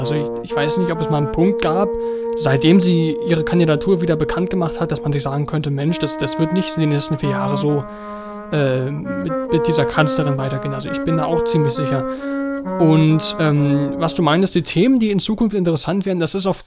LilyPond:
\new Staff \with { instrumentName = "bassoon" } { \time 4/4 \tempo 4 = 133 ais,4 ais4 a4 ais4~ | ais1~ | ais1~ | ais4 dis'2. |
g4 gis2. | cis'8 c'8 ais4 c'4 gis4 | cis'8 c'8 ais4 c'4 cis'4 | fis4 gis4 cis2 | }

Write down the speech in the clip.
Also ich, ich weiß nicht, ob es mal einen Punkt gab, seitdem sie ihre Kandidatur wieder bekannt gemacht hat, dass man sich sagen könnte, Mensch, das, das wird nicht die nächsten vier Jahre so äh, mit, mit dieser Kanzlerin weitergehen. Also ich bin da auch ziemlich sicher. Und ähm, was du meinst, die Themen, die in Zukunft interessant werden, das ist auf